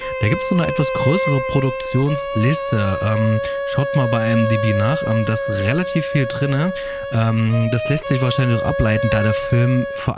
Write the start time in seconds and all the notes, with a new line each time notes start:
0.00 C5
2.05 C#5
7.49 D#5
8.02 C#5